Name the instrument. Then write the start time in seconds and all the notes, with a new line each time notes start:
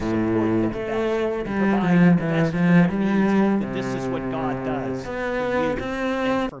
cello
0.00 A2
0.73 A3
1.46 G3
1.82 F3
2.19 E3
2.53 F3
2.89 G3
3.61 C3
5.04 B3
5.79 C4